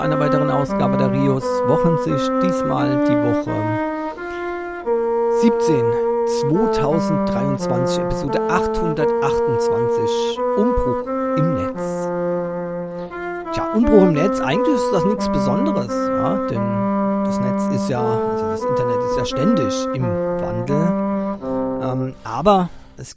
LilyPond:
\new Staff \with { instrumentName = "bassoon" } { \time 4/4 \tempo 4 = 87 c'4 g4 b4 c'4 | d'4 dis'4 f'4 ais4~ | ais4. a8 g4 f4 | a4 ais2 b4 |
c'4 f2 f'8 e'8 | d'8 c'8 b4 g4 c'4 | g2 a4 b4 | c'4 f4 g4 c4 | }